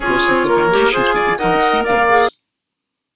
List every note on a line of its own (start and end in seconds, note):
0.00 0.21 C#4
0.00 0.71 F4
0.00 0.46 G#4
0.00 0.90 C#5
0.27 0.46 C4
0.46 0.92 A#3
0.46 0.93 A#4
0.71 0.91 G4
0.91 1.38 F4
0.91 1.37 G#4
0.91 1.14 C5
0.91 1.37 G#5
1.14 1.37 D5
1.37 1.85 D#4
1.37 2.07 A#4
1.37 1.83 D#5
1.37 1.83 F#5
1.83 2.29 A#3
1.83 2.29 D5
1.83 2.29 F5
2.08 2.29 G#4